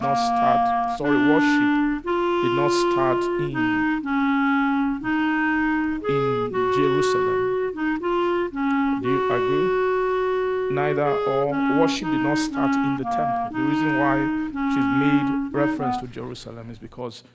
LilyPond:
\new Staff \with { instrumentName = "clarinet" } { \time 4/4 \tempo 4 = 120 ais2 d'2 | f'2. dis'4 | cis'2 dis'2 | gis'4 fis'2~ fis'8 dis'8 |
f'4 cis'4 fis'2~ | fis'2 gis'4 cis'4 | dis'4 cis'4 ais4 dis'4~ | dis'4 cis'2 dis'8 b8 | }